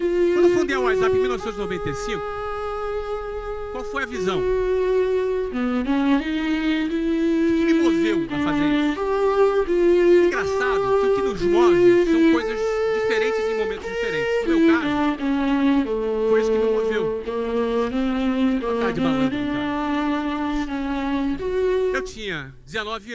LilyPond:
\new Staff \with { instrumentName = "viola" } { \time 4/4 \tempo 4 = 87 f'4 fis'4 gis'2~ | gis'2 fis'2 | b8 cis'8 dis'4 e'2 | d'4 g'4 f'4 g'4~ |
g'8 f'4 e'8 a'2 | ais'4 e'8 d'8 cis'4 a4~ | a4 ais4 c'4 ais8 c'8 | d'2 cis'4 fis'4 | }